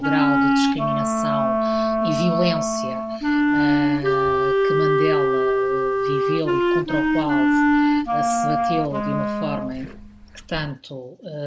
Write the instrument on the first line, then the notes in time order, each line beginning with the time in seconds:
clarinet
0.00 C#4
0.76 A3
3.21 D4
4.02 G4
6.44 F4
6.85 D#4
7.26 D4
8.05 A#3
8.90 G#3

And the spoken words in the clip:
grau de discriminação e violência uh, que Mandela uh, viveu e contra o qual uh, se bateu de uma forma que tanto